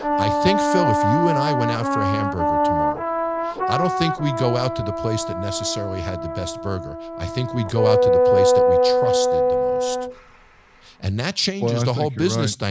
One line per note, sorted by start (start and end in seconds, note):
0.00 1.78 D4
1.79 2.36 C#4
2.36 2.95 D4
2.96 3.56 E4
3.59 4.18 F#4
4.18 7.73 E4
7.73 10.11 B3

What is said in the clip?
I think, Phil, if you and I went out for a hamburger tomorrow, I don't think we'd go out to the place that necessarily had the best burger. I think we'd go out to the place that we trusted the most. And that changes I the whole business right.